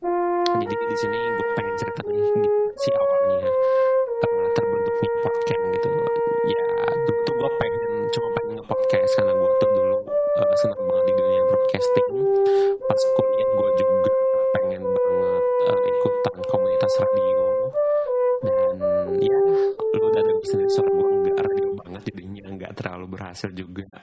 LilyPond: \new Staff \with { instrumentName = "horn" } { \time 4/4 \tempo 4 = 88 f'4 ais'2 gis'4 | cis''4 c''4 ais'2~ | ais'1~ | ais'8. c''2 d''4 c''16~ |
c''4~ c''16 b'8 g'4 c''4~ c''16~ | c''4.~ c''16 b'2~ b'16 | c''2 d''8 b'8 c''8 d''8 | g'4 a'4 g'2 | }